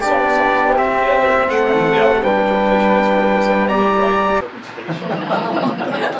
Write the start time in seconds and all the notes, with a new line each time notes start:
0.00 B3 D4 G4 D5
0.75 C4 E5
1.48 A3 A4 F#5
2.23 G3 D4 B4 G5
3.67 G4 D5 A#5